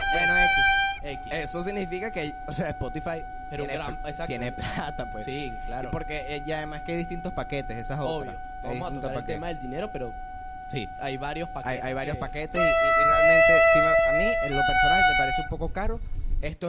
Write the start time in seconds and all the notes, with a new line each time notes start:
0.00 G5
0.98 F#5
12.56 E5
14.50 F#5